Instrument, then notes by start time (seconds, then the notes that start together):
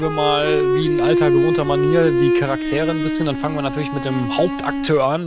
viola
0.00 G#4
0.43 F#4
0.82 F4
1.61 F#4
2.02 F4
2.45 D#4
3.30 C#4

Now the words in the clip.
wir mal wie in alter gewohnter Manier die Charaktere ein bisschen. Dann fangen wir natürlich mit dem Hauptakteur an.